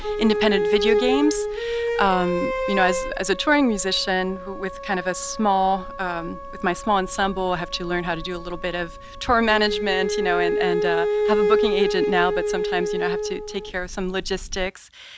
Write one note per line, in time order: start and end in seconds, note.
0.00 1.56 G#4
1.56 2.09 A#4
2.09 3.13 C5
3.13 9.45 C#5
9.46 13.67 G#4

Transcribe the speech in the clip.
independent video games. Um, you know as, as a touring musician with kind of a small um, with my small ensemble i have to learn how to do a little bit of tour management you know and, and uh, have a booking agent now but sometimes you know i have to take care of some logistics